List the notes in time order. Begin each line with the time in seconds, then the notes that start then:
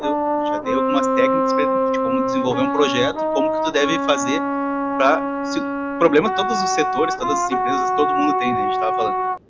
0.00 D4
0.62 C4
2.52 C#4
3.14 D#4
3.73 C#4
6.24 F#4
7.21 F4
7.50 F#4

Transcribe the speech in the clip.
Eu já dei algumas técnicas para ele de como desenvolver um projeto, como que tu deve fazer para problema todos os setores, todas as empresas, todo mundo tem, né? A gente estava falando.